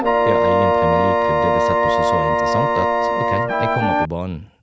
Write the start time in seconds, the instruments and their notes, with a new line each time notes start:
0.00 tuba A#3, trombone F4, horn D5, trumpet A#5
3.48 trombone E4, trumpet G5
3.79 trombone D4